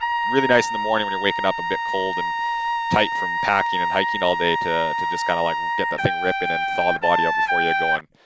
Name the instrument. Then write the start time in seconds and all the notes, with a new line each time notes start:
trumpet
0.00 A#5
5.97 G5
7.02 A5
7.48 G5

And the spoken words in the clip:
really nice in the morning when you're waking up a bit cold and tight from packing and hiking all day to to just kind of like get that thing ripping and thaw the body out before you go and